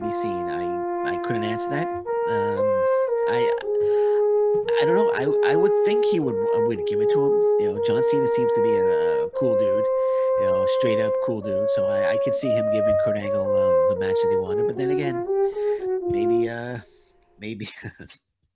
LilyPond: \new Staff \with { instrumentName = "horn" } { \time 4/4 \tempo 4 = 116 f'1 | ais'4 c''4 ais'4 gis'4~ | gis'4 ais'4 gis'2 | ais'4 gis'2 ais'4~ |
ais'2 c''2~ | c''2 cis''2 | dis''4. cis''8 c''4 ais'4 | gis'8 fis'8 f'8 g'8 gis'8 fis'8 f'4 | }